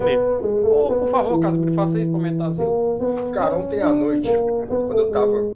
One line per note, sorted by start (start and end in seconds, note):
0.00 0.42 B3
0.42 0.63 G#3
0.63 0.84 A3
0.88 1.29 B3
1.29 2.57 E3
2.58 2.99 A#3
2.99 3.39 B3
3.39 3.80 C#4
3.80 4.23 D4
4.24 4.67 A#3
4.70 4.91 B3
4.91 5.10 A3
5.10 5.53 G#3